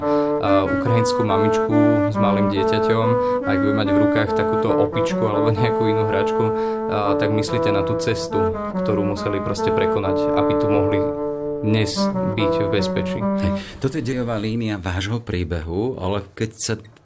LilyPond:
\new Staff \with { instrumentName = "bassoon" } { \time 4/4 \tempo 4 = 141 d4 d'8 cis'8 b4 a4 | d'4 g4 a4 b4 | cis'4 d'4 a4 d8 e8 | fis8 d8 a2.~ |
a8 d4 e2 a8 | gis8 fis4 gis4 a4 d8~ | d1 | g8 fis8 e4 fis4 g4 | }